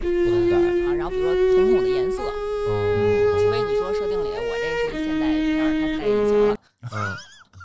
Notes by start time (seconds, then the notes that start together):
0.02 F4
1.09 F#4
2.17 G#4
4.36 A#4
4.92 D#4
6.01 G#3